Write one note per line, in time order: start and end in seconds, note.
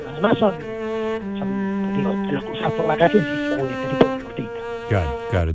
0.00 0.60 A#3
0.61 1.21 A3
1.21 2.40 G3
2.40 3.00 A3
3.03 3.59 D4
3.59 4.19 C4
4.21 5.41 A#3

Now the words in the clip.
los demás son, son digo, te los cruzas por la calle y dices, uy, este tipo de deportista. Claro, claro,